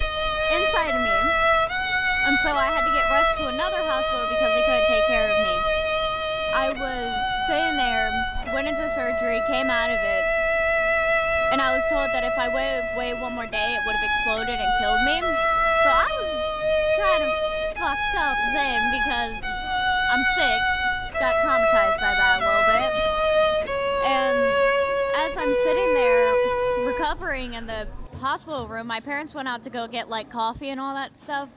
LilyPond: \new Staff \with { instrumentName = "violin" } { \time 4/4 \tempo 4 = 71 dis''4 e''4 fis''4 e''4 | dis''1 | fis''2 e''2~ | e''1 |
gis''4 fis''4 e''4 dis''4~ | dis''4 gis''2 fis''4~ | fis''4 e''4 fis''8 e''8 dis''4 | cis''2 b'2 | }